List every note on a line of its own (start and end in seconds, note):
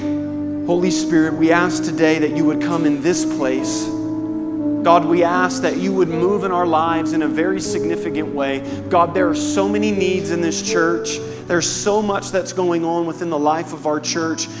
0.00 0.76 D4
0.79 2.30 D#4
2.30 3.06 D4
3.08 4.57 D#4
4.57 5.32 D4
5.32 6.08 C4
6.10 6.85 A#3
6.85 7.61 D#4
7.63 8.36 G#3
8.36 9.12 C#4
9.13 9.89 D4
9.93 10.66 G3
10.66 11.42 A3